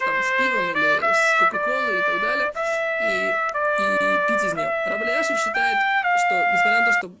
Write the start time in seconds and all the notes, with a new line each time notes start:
0.00 C5
0.74 D5
1.01 E5
1.52 D5
2.55 E5
3.53 D5
4.56 E5
5.54 G5
6.03 F5